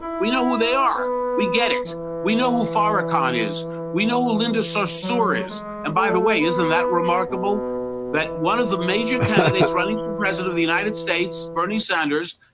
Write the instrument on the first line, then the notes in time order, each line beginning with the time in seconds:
bassoon
0.00 E4
0.94 B3
1.84 E3
5.01 F#3
5.48 G#3
5.93 A3
6.38 B3
7.27 B2
8.21 E3